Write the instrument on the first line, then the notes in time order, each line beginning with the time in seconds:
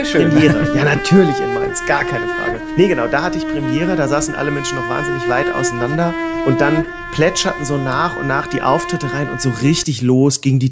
cello
0.00 D4
0.83 G4
1.68 F4
2.56 D#4
4.27 F4
5.98 E4
6.85 F4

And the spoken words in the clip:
Premiere. Ja, natürlich in Mainz, gar keine Frage. Nee, genau, da hatte ich Premiere, da saßen alle Menschen noch wahnsinnig weit auseinander und dann plätscherten so nach und nach die Auftritte rein und so richtig los ging die